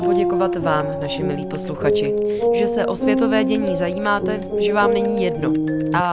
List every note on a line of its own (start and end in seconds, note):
0.00 0.60 F4
0.61 1.18 C#4
1.18 1.78 F#3
1.80 2.39 G#3
2.39 2.99 A#3
2.99 3.59 C4
3.59 4.19 C#4
4.21 4.49 F#3
4.49 4.79 G#3
4.81 5.38 A#3
5.38 5.98 D#3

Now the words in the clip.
poděkovat vám, naši milí posluchači, že se o světové dění zajímáte, že vám není jedno a